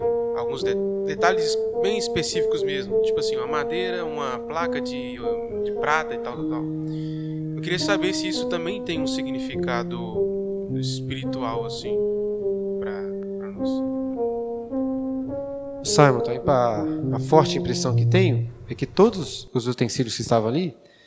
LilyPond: \new Staff \with { instrumentName = "tuba" } { \time 4/4 \tempo 4 = 104 ais4 g4 a4 ais4 | a8 g8 a4 ais2 | b4 ais8 gis8 ais4 dis4~ | dis4. dis'4 b4 c'8~ |
c'8 f4 g4 c4 c'8 | ais8 gis4 g2 c'8~ | c'8 ais4 c'4 cis'4 gis8 | ais8 fis8 dis8 c8 f4 ais,4 | }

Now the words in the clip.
alguns detalhes detalhes bem específicos mesmo, tipo assim, uma madeira, uma placa de, de prata e tal, tal, tal. Eu queria saber se isso também tem um significado espiritual, assim, para nós. Simon, tá a forte impressão que tenho é que todos os utensílios que estavam ali,